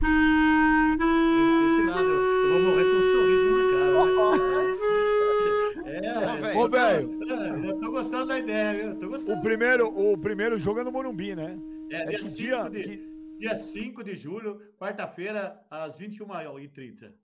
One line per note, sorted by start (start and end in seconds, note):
0.02 0.97 D#4
0.97 1.92 E4
1.93 4.77 F#4
4.77 5.71 G#4
5.71 13.81 D#4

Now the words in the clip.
É. Tem, tem esse lado, eu, eu, vou morrer com um sorriso na cara, né, cara? É, é, Ô, velho. É, eu tô gostando da ideia, eu tô gostando. O primeiro, o primeiro jogo é no Morumbi, né? É, é dia 5 dia, de, que... dia 5 de julho, quarta-feira, às 21h30.